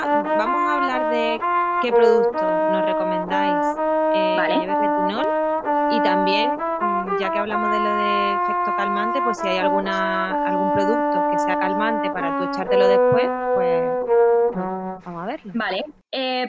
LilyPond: \new Staff \with { instrumentName = "trombone" } { \time 4/4 \tempo 4 = 128 d'8 dis'8 f'4 dis'4 f'4 | ais4 dis'2 d'4 | dis'2 d'4 dis'4 | d'2 e'8 f'8 g'8 e'8 |
f'1 | e'8 d'8 e'4 d'2~ | d'2 cis'4 b4~ | b2 ais4 fis4 | }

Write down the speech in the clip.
a, vamos a hablar de qué producto nos recomendáis eh, vale. que lleve retinol y también, mm, ya que hablamos de lo de efecto calmante, pues si hay alguna algún producto que sea calmante para tú echártelo después, pues, pues vamos a verlo. Vale. Eh,